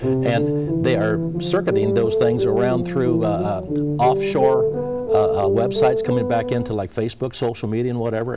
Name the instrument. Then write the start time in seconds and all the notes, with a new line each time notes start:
tuba
0.02 C3
0.34 D3
0.66 E3
1.33 F3
1.68 G3
2.01 A3
2.37 G3
2.69 F3
3.03 E3
3.37 F#3
3.67 D3
4.02 G3
4.38 A3
4.73 B3
5.06 A3
5.41 G3
5.74 A3
6.05 B3